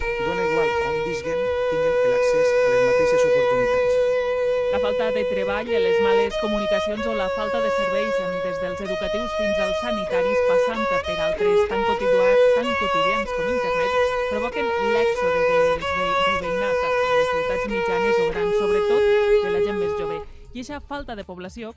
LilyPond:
\new Staff \with { instrumentName = "violin" } { \time 4/4 \tempo 4 = 95 ais'2 b'2~ | b'1~ | b'4 ais'4 dis''4 cis''4~ | cis''2 dis''2 |
b'4 cis''8 dis''8 gis'8 ais'8 b'4 | cis''4 b'2 ais'4 | b'4 cis''4 b'2 | ais'4 gis'2. | }